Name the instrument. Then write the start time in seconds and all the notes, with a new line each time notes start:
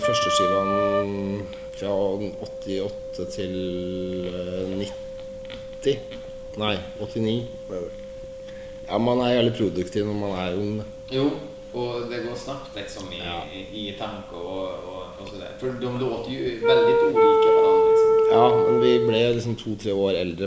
saxophone
0.00 D5
1.06 C5
16.60 A#4
17.12 A4